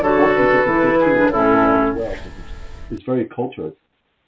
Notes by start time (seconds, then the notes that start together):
0.00 D3 F#4 A4 C#5
0.35 B4
0.65 E3 E4
0.99 G#4
1.15 D4
1.31 A2 C#4 E4 A4